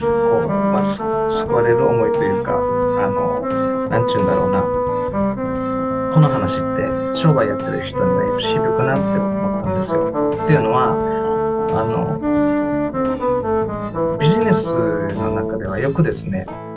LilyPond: \new Staff \with { instrumentName = "bassoon" } { \time 4/4 \tempo 4 = 123 ais4 g4 a4 ais4~ | ais4 b2 c'4 | b2~ b8 g8 c'4~ | c'1~ |
c'16 b4 a4 g4. fis16~ | fis16 e8 d8 a2~ a8.~ | a4 d'4. c'8 b8 a8 | gis8 e8 a4 e4 a,4 | }